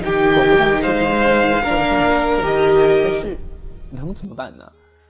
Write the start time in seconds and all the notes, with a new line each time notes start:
0.00 D#4 G4 G5
0.07 D#3
0.82 G#3 C5 F5
1.63 A#3 D4 A#4
2.42 D#3 G4 D#5